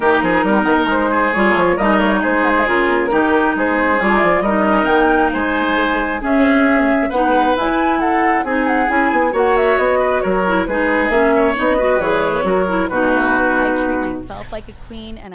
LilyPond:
<<
  \new Staff \with { instrumentName = "flute" } { \time 4/4 \tempo 4 = 135 ais'2 c''4 cis''4 | dis''8 cis''8 c''4 ais'2 | c''4 d''4 dis''4 g''4 | gis''2 e''2 |
fis''4 gis''4 fis''4 gis''8 fis''8 | gis''4 fis''8 e''8 dis''4 cis''4 | b'4 e''4 dis''4 cis''4~ | cis''4 b'2. | }
  \new Staff \with { instrumentName = "oboe" } { \time 4/4 g'8 gis'8 ais'4. gis'4. | ais'4 gis'2 g'4 | gis'2 ais'2 | c''2 gis'2 |
b'2 a'4 gis'4~ | gis'4 cis''4. b'8 ais'4 | gis'4. cis''4 b'4. | ais'4 fis'2. | }
  \new Staff \with { instrumentName = "clarinet" } { \time 4/4 dis'2. f'4 | dis'2 f'4 dis'4~ | dis'4 f'4 dis'2~ | dis'2 cis'2 |
dis'4 e'2 dis'4 | e'4 fis'2~ fis'8 e'8 | dis'4 cis'4 dis'8 fis'8 gis'4 | fis'8 e'8 dis'2. | }
  \new Staff \with { instrumentName = "bassoon" } { \time 4/4 dis8 f8 g8 dis8 gis4 g8 f8 | g4 gis4 cis4 dis4 | gis4 g8 f8 g4 dis4 | gis2 cis'2 |
b4 e'2 c'4 | cis'8 b8 ais4 b4 fis4 | gis4 ais4 b4 e4 | fis4 b,2. | }
>>